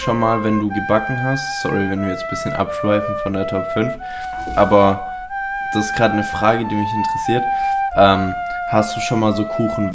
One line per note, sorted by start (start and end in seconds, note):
0.00 0.65 C5
0.69 1.95 G5
1.95 2.61 E5
2.64 3.30 D5
3.31 3.97 E5
3.97 5.28 F#5
5.28 6.60 G5
6.61 7.24 A5
7.24 7.90 G5
7.90 9.22 F5
9.26 9.92 E5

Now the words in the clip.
schon mal, wenn du gebacken hast, sorry, wenn wir jetzt ein bisschen abschweifen von der Top 5, aber das ist gerade eine Frage, die mich interessiert. Ähm, hast du schon mal so Kuchen